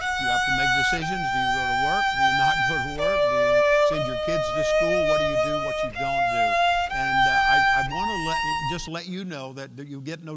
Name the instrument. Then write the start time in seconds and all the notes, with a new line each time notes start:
violin
0.00 F#5
1.01 G5
2.98 D5
3.93 D#5
5.95 F5
6.89 G5
7.90 A#5